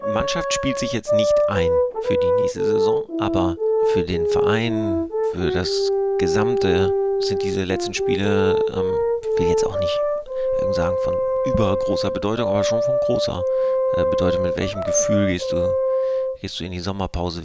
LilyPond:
\new Staff \with { instrumentName = "horn" } { \time 4/4 \tempo 4 = 117 cis''2 d''4 b'8. a'16 | b'4 a'4 e'4 a'4 | gis'4 e'4 a'8 fis'8 g'4~ | g'2. f'8 g'8 |
a'4 ais'4 a'4 d''4 | c''1 | d''2 c''2~ | c''8 d''16 e''16 d''4 c''2 | }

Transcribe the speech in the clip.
Mannschaft spielt sich jetzt nicht ein für die nächste Saison, aber für den Verein, für das Gesamte sind diese letzten Spiele, ähm, will jetzt auch nicht sagen von übergroßer Bedeutung, aber schon von großer äh, Bedeutung. Mit welchem Gefühl gehst du gehst du in die Sommerpause,